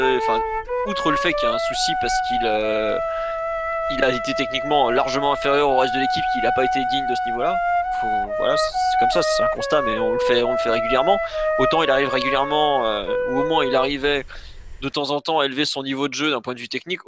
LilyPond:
\new Staff \with { instrumentName = "flute" } { \time 4/4 \tempo 4 = 138 a'4. b'8 cis''4 d''8 e''8 | fis''2 e''2~ | e''1~ | e''4 fis''2.~ |
fis''4 f''4 fis''4 dis''4 | fis''4 dis''4 cis''4 b'4 | e''2 dis''4 cis''4~ | cis''2 b'2 | }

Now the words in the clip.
Enfin, outre le fait qu'il y a un souci parce qu'il euh, il a été techniquement largement inférieur au reste de l'équipe, qu'il n'a pas été digne de ce niveau-là. voilà, c'est comme ça, c'est un constat, mais on le fait, on le fait régulièrement. Autant il arrive régulièrement, euh, ou au moins il arrivait de temps en temps élever son niveau de jeu d'un point de vue technique.